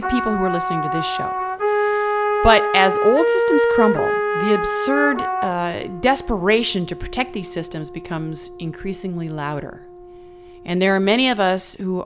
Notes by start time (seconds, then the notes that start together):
0.02 F#4
1.59 G#4
3.16 A#4
3.95 G#4
5.15 F#4
5.50 F4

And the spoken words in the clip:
people who are listening to this show. But as old systems crumble, the absurd uh, desperation to protect these systems becomes increasingly louder. And there are many of us who